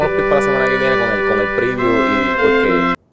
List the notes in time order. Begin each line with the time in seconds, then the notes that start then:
0.00 G3 G4 B4 D5
1.77 C4 C5 E5
2.37 A3 C4 F5
2.67 F3 E5